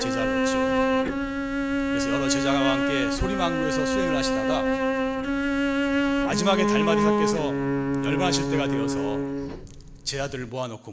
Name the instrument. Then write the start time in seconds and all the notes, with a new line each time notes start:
cello
0.00 C4
1.08 C#4
3.19 C4
5.24 C#4
6.31 G#3
7.37 C#3